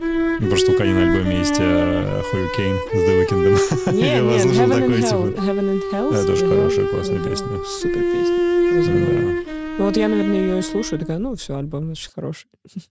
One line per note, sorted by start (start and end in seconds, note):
0.00 0.41 E4
0.42 0.81 F#4
0.81 1.23 E4
1.23 2.05 D4
2.06 2.88 B4
2.88 3.27 A4
3.27 3.68 G4
3.69 5.34 F#4
5.36 7.80 G4
7.80 9.44 F4
9.45 11.10 D#4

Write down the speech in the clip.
Ну, просто у Кани на альбоме есть uh, Hurricane с The Weeknd. Нет, нет, Heaven and, Hell. Типа... Heaven and Hell. Это тоже хорошая, классная песня. Супер песня. Разорвала. Да. Ну, вот я, наверное, ее и слушаю, такая, ну, все, альбом, значит, хороший.